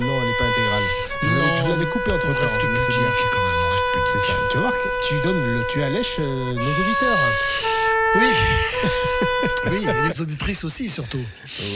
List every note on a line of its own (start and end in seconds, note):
0.00 1.08 B4
1.09 1.63 C#5
1.63 6.54 B4
6.55 7.62 C#5
7.62 8.71 A4
8.72 9.81 B4
9.83 10.10 A4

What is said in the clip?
Non, elle n'est pas intégrale. Je l'avais- coupée entre on temps. reste c'est bien. pudique quand même, on reste pudique. C'est ça. Tu vas voir tu donnes le, tu allèches euh, nos auditeurs. Oui. oui, et les auditrices aussi, surtout.